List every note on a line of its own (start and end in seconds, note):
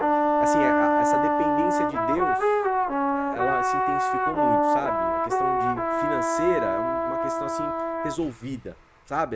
0.00 1.93 D4
1.93 2.17 E4
2.18 2.40 F#4
2.40 2.64 G#4
2.64 2.88 F#4
2.88 3.37 C#4
3.38 4.34 F#4
4.34 4.83 D4
4.84 5.30 E4
5.30 5.77 F#4
5.77 8.19 E4